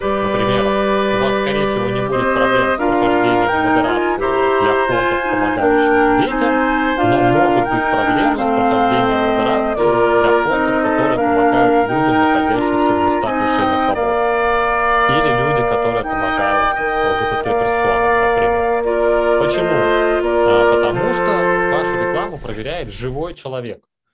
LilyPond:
<<
  \new Staff \with { instrumentName = "flute" } { \time 4/4 \tempo 4 = 86 d''2. dis''4 | f''4 g''8 gis''8 ais''4 gis''4 | g''4 gis''4 f''4 g''4 | f''4 dis''4 d''4 dis''4 |
f''4 g''4 ais''4 gis''8 g''8 | f''2. g''4~ | g''4 f''2 d''4 | dis''4 d''4 c''2 | }
  \new Staff \with { instrumentName = "oboe" } { \time 4/4 b'2. c''4 | ais'2 c''2 | ais'4 c''4. ais'4. | c''2 ais'4. a'8 |
ais'2. dis''4 | d''2. dis''8 d''8 | dis''4 d''2 ais'4 | c''4 ais'4 a'2 | }
  \new Staff \with { instrumentName = "clarinet" } { \time 4/4 g'1 | f'4 dis'8 f'8 g'4 f'8 dis'8 | d'4 dis'4 f'4 dis'8 d'8 | c'2 f'4 dis'4 |
d'4 dis'4 f'4 dis'4 | ais'1~ | ais'2. f'4~ | f'1 | }
  \new Staff \with { instrumentName = "bassoon" } { \time 4/4 g2. c'4 | d'4 dis'4 e'4 f'4 | ais4 c'4 d'4 dis'4 | a2 ais4 c'4 |
ais4 dis'4 d'4 c'4 | ais2. dis'4 | dis4 ais2. | a4 ais4 f2 | }
>>